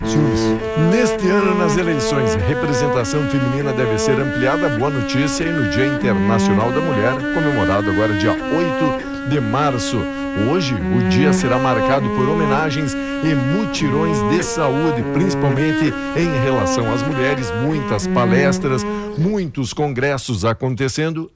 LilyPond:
\new Staff \with { instrumentName = "cello" } { \time 4/4 \tempo 4 = 100 a,4 a4 gis4 a4 | b4 cis'4 a4 d'4 | cis'4 d'4 g4 c'4 | d'4 dis'4 c'4 cis'4~ |
cis'2 fis4 c'4 | gis4 cis'2 gis4 | ais4 cis4 dis'8 cis'8 c'4 | cis'8 c'8 ais8 gis8 fis4 gis4 | }